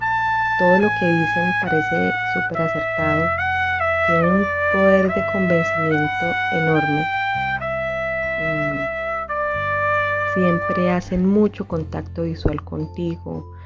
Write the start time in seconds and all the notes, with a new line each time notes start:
0.00 A5
0.80 G#5
1.66 F#5
2.54 E5
3.38 F#5
3.80 E5
4.22 D5
5.08 E5
5.90 F#5
6.75 G5
7.60 E5
9.28 D5